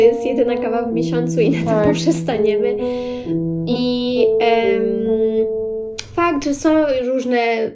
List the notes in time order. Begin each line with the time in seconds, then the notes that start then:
0.00 A#3
0.46 B3
0.91 E3
2.32 G#3
2.78 B3
3.25 E3
3.69 B3
4.16 A3
4.62 G3
5.05 A3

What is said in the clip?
jest jedyna kawa w miesiącu i na tak. tym poprzestaniemy. I um, fakt, że są różne